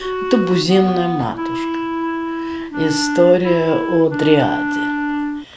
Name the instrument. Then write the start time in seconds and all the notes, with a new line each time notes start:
clarinet
0.00 F#4
0.66 B3
1.34 E4
2.70 D4
3.42 E4
4.08 D4